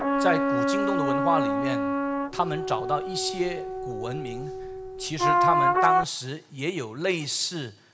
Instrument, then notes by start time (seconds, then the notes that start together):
trombone
0.00 C#4
2.31 F#4
5.19 F4
5.75 F#4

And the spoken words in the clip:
在古今东的文化里面，他们找到一些古文明，其实他们当时也有类似